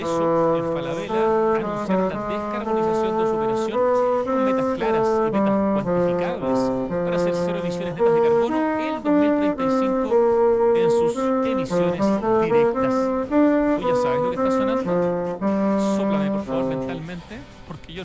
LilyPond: \new Staff \with { instrumentName = "bassoon" } { \time 4/4 \tempo 4 = 113 e2 a4 gis8 fis8 | gis4 a2 b4 | c'4 a4 g4 f4 | c4 f2 ais4 |
dis'4 d'4 c'4 ais4~ | ais4 c'4 f8 g8 a8 ais8 | c'4 d'4 b4 c'4 | f4 g2 c4 | }